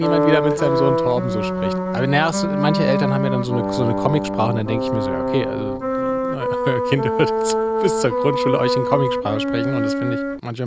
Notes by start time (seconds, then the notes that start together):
0.00 D3
0.56 E3
1.14 F#3
2.31 G3
3.46 G2
4.64 C3
5.80 C4
6.38 B3
6.95 A3
8.08 B3
9.23 C#4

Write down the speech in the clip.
jemand wieder mit seinem Sohn Torben so spricht. Aber naja, manche Eltern haben ja dann so eine, so eine Comicsprache und dann denke ich mir so, ja, okay, also naja, euer Kind hört jetzt so bis zur Grundschule euch in Comicsprache sprechen und das finde ich manchmal